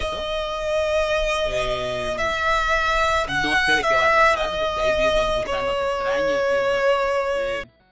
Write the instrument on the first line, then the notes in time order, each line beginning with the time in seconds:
violin
0.00 D#5
2.18 E5
3.28 F#5
3.82 E5
4.36 D#5
5.46 C#5